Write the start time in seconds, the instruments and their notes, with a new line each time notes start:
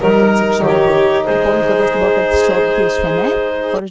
0.00 double bass G3, trombone D#4, clarinet A#4, violin A#4
0.62 double bass D#3, violin G4, clarinet C#5
1.24 double bass G#3, violin G#4, clarinet C5